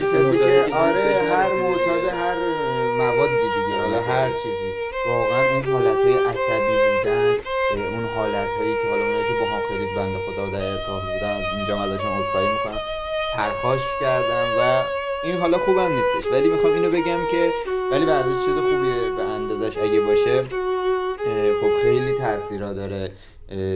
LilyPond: \new Staff \with { instrumentName = "violin" } { \time 4/4 \tempo 4 = 85 g'8 gis'8 ais'4 c''4 ais'4~ | ais'2. c''4 | g'4 c''4 gis'8 c''8 ais'4~ | ais'2. dis''4~ |
dis''4 cis''4 dis''4 cis''4~ | cis''2 b'4 gis'4 | ais'4 fis'2. | gis'4 fis'4 gis'2 | }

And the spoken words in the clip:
کسی که آره هر معتاد هر موادی دیگه حالا هر چیزی. واقعا اون حالت های عصبی بودن اون حالت هایی که حالا اونایی که با هم خیلی بند خدا در ارتباط بودن از اینجا ازشون عذرخواهی می‌کنم پرخاش کردم و این حالا خوبم نیستش ولی می‌خوام اینو بگم که ولی ورزش چیز خوبیه به اندازش اگه باشه. خب خیلی تاثیرها داره.